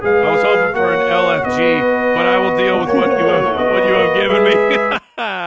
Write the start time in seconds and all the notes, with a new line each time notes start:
0.00 G#3 G#4 B4 F5
0.73 A#3 F#4 C#5 F#5
1.44 B3 B4 D#5
2.85 A#3 C#5
3.54 B3 B4 D#5
3.94 A#3
4.27 G#3 G#4 E5